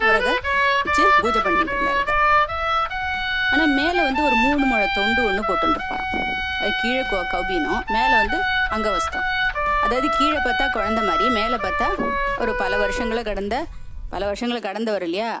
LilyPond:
\new Staff \with { instrumentName = "oboe" } { \time 4/4 \tempo 4 = 145 a'8 b'8 cis''4 d''4 e''8 d''8 | cis''4 d''4 e''4 fis''4~ | fis''4. g''8 a''4 g''4~ | g''4 e''4 fis''2~ |
fis''2. a''4 | fis''4 e''4 fis''4 d''4 | e''4 fis''4 e''2 | d''4 cis''4 b'2 | }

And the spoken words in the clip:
அவர் அதை வச்சு பூஜை பண்ணிட்டு இருந்தார் அதை. ஆனால் மேலே வந்து ஒரு மூணு முழை தொண்டு ஒன்று போட்டுருப்பாராம் அது கீழே கௌபீனம் மேலே வந்து அங்கவஸ்திரம். அதாவது கீழே பார்த்தா குழந்த மாதிரி மேலே பார்த்தா ஒரு பல வருஷங்களை கடந்த பல வருஷங்களை கடந்தவர் இல்லையா?